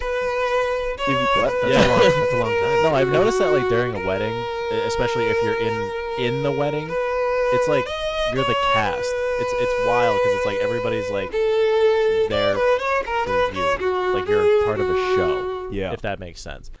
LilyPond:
\new Staff \with { instrumentName = "violin" } { \time 4/4 \tempo 4 = 122 b'2 cis''4 b'4~ | b'4 ais'4 fis'2 | ais'1~ | ais'2 b'2 |
dis''4 cis''4 b'2~ | b'2. a'4~ | a'4 d''8 b'8 cis''8 ais'8 b'8 cis''8 | fis'4 gis'4 fis'2 | }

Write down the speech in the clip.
Even what? That's Yeah. a long. That's a long time. No, I've noticed that like during a wedding, especially if you're in in the wedding, it's like you're the cast. It's it's wild because it's like everybody's like there f- for you, like you're part of a show. Yeah. if that makes sense.